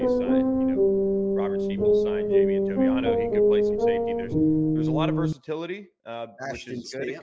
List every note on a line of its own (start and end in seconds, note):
0.00 0.25 B3
0.27 0.75 C4
0.75 1.76 G3
1.79 2.30 G#3
2.30 2.76 G3
2.76 3.01 C4
3.05 3.30 A#3
3.30 3.78 G#3
3.78 4.29 A#3
4.31 5.33 D#3